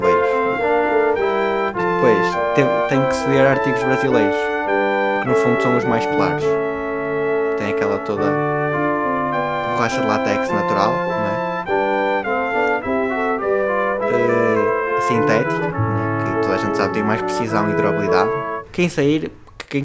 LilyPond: <<
  \new Staff \with { instrumentName = "trumpet" } { \time 4/4 \tempo 4 = 103 f''2 g''4 a''4 | g''2 a''8 g''8 fis''4 | g''4 e''4 fis''4 e''4~ | e''2 d''2 |
g''2 a''2 | g''4 f''4 e''4 d''4 | e''8 d''8 c''4 b'4 a'4~ | a'2 b'4 cis''4 | }
  \new Staff \with { instrumentName = "horn" } { \time 4/4 c''4 ais'2 a'4 | d''4 c''8 ais'8 a'2 | b'4 a'2.~ | a'1 |
d''4 c''2. | b'4 a'4 g'8 a'8 b'4~ | b'4. a'4 gis'8 e'4~ | e'4 fis'4 gis'4 a'4 | }
  \new Staff \with { instrumentName = "trombone" } { \time 4/4 f'8 c'8 d'4 e'4 f'4~ | f'4 e'2 d'4~ | d'4 cis'4 d'4 cis'4~ | cis'2 fis'4 f'4~ |
f'4 e'4 f'4 e'4 | d'4 c'8 d'8 e'8 fis'8 g'8 f'8 | e'4. f'4 e'16 d'16 cis'4~ | cis'4. d'8 e'2 | }
  \new Staff \with { instrumentName = "tuba" } { \time 4/4 a4 ais8 a8 g4 f4 | ais4 c'4 cis'4 d'4 | g4 a8 g8 fis8 d8 a4~ | a2 d4 d'8 c'8 |
b4 c'4 f2 | g4 a8 b8 c'4 g4 | gis4 a4 d8 e8 a,4 | a8 gis8 fis4 e4 a4 | }
>>